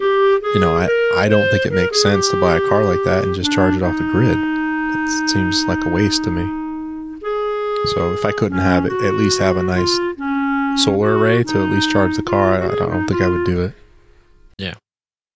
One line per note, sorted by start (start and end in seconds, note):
0.00 0.41 G4
0.41 0.83 G#4
0.84 1.26 A#4
1.26 1.69 C5
1.70 1.91 A#4
1.91 2.12 G#4
2.12 3.38 G4
3.40 3.79 D4
3.79 7.17 D#4
7.21 8.47 G#4
8.48 8.86 C#4
8.86 9.71 F#4
9.73 10.15 F4
10.15 10.99 C#4
10.99 11.41 F#4
11.44 12.24 D#4
12.24 12.56 F4
12.57 12.67 F#4
12.67 12.88 G#4
12.88 13.09 D#4
13.09 13.51 F4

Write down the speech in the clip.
You know, I, I don't think it makes sense to buy a car like that and just charge it off the grid. That seems like a waste to me. So if I couldn't have it, at least have a nice solar array to at least charge the car, I, don't think I would do it. Yeah.